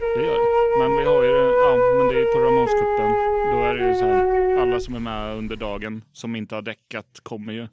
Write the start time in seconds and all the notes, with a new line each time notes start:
0.00 A#4
1.04 B4
2.13 A#4
2.66 G#4
3.76 F#4